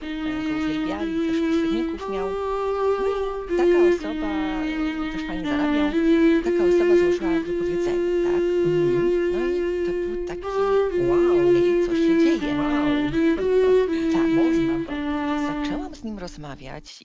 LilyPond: \new Staff \with { instrumentName = "viola" } { \time 4/4 \tempo 4 = 121 dis'2 e'2 | g'2. f'4 | dis'2. d'4 | e'4 f'4. e'8 f'4~ |
f'1~ | f'4 g'4 f'2 | e'4 d'4. e'8 fis'4 | e'2 d'2 | }